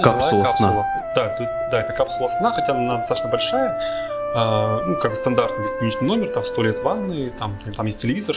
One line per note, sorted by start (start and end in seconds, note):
0.00 1.01 G5
1.01 2.02 E5
2.06 3.06 F5
3.06 4.08 E5
4.08 5.08 D5
5.08 6.10 C5
6.12 7.13 B4